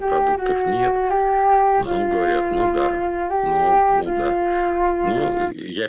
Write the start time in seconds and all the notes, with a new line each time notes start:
0.00 G4
0.37 F#4
1.10 G4
1.86 F4
3.29 G4
4.05 F4